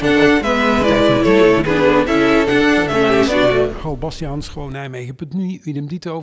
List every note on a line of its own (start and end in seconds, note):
0.00 0.40 D4
0.00 0.41 D4
0.00 0.42 A4
0.00 0.42 F#5
0.40 1.22 G#3
0.40 0.83 B3
0.40 1.22 B4
0.40 0.83 E5
0.83 1.65 E4
0.83 1.22 D5
1.22 1.64 A3
1.22 1.63 A4
1.22 1.63 C#5
1.63 2.07 B3
1.63 2.07 D4
1.63 2.05 G#4
1.63 2.05 B4
2.06 2.48 C#4
2.06 2.46 E4
2.06 3.08 A4
2.06 2.47 E5
2.46 2.87 D4
2.46 2.90 D4
2.46 2.87 F#5
2.87 3.26 A3
2.87 3.30 C#4
2.87 3.28 E5
3.08 3.28 G4
3.26 3.47 B3
3.26 3.50 D4
3.26 3.72 F#4
3.26 3.69 D5
3.50 3.71 A3
3.50 3.70 F#4